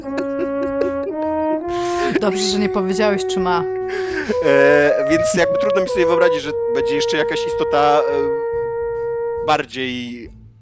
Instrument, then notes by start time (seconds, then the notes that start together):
horn
0.01 C#4
1.08 D#4
1.60 F4
2.14 F#4
4.29 B4
4.83 D#5
5.37 C#5
5.86 B4
6.43 A#4